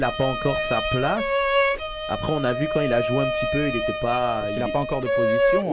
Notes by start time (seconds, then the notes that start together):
0.01 D#5
1.17 C#5
1.78 D#5
5.05 C#5